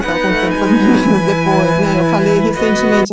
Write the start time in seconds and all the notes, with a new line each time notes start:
0.00 B3 D#4 B4 F#5
0.28 A3
0.50 G#3 G#5
0.79 F#3
1.02 E3 E4
2.54 B3 F#4 D#5